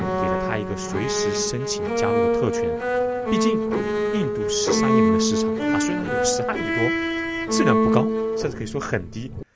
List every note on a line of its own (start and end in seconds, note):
0.00 0.94 F#3
0.94 1.87 G#3
1.87 2.80 A#3
2.80 3.26 B3
3.26 3.72 A3
3.74 4.67 G#3
4.70 5.58 A3
5.58 6.05 D4
6.06 6.53 B3
6.55 7.47 E4
7.47 8.41 A3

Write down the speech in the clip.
给了他一个随时申请加入的特权。毕竟印度十三亿人的市场啊，虽然有十二亿多，质量不高，甚至可以说很低，